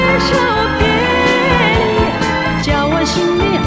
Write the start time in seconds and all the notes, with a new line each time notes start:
0.00 C#4 F4 G#4 C#5
0.52 C4 D#4 G#5
1.04 C#4 F4 C#5
1.57 F#3 F#4 A#5
1.89 F4
2.11 G#3 D#4 C5 G#5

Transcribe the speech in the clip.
手别离，叫我心里